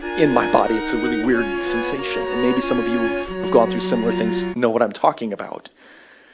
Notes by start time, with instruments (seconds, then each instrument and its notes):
0.00 cello D4, viola F4, violin A#4 G#5
0.63 cello D#4, viola D#4, violin F#5
1.28 cello C#4, viola F4, violin C#5 G#5
1.65 cello B3
1.96 cello A#3, viola F#4, violin A#5
2.27 cello B3
2.60 cello C#4, viola F4, violin G#5
3.26 cello F#3, viola F#4, violin A#5
3.92 viola F4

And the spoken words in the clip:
in my body. It's a really weird sensation. And maybe some of you who've gone through similar things know what I'm talking about.